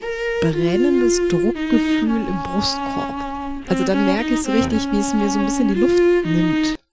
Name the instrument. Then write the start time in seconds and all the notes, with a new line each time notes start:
viola
0.01 A#4
0.53 F4
1.55 D#4
2.06 C#4
3.67 C4
3.91 C#4
4.18 D#4
4.44 C4
4.71 C#4
5.75 F4
6.23 D#4